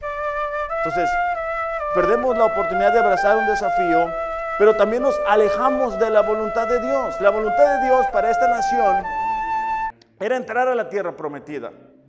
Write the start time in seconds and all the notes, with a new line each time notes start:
0.01 D5
0.69 E5
0.90 F5
1.35 E5
1.79 D5
2.28 E5
2.72 F5
3.16 G5
3.61 F5
4.04 E5
4.97 D5
5.89 E5
7.44 F5
7.65 G5
8.11 F5
8.56 G5
9.02 A5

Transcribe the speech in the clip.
Entonces, perdemos la oportunidad de abrazar un desafío, pero también nos alejamos de la voluntad de Dios. La voluntad de Dios para esta nación era entrar a la tierra prometida,